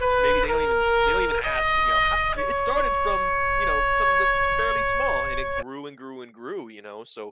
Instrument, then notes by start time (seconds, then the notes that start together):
oboe
0.00 B4
0.48 A#4
1.43 D#5
2.36 C#5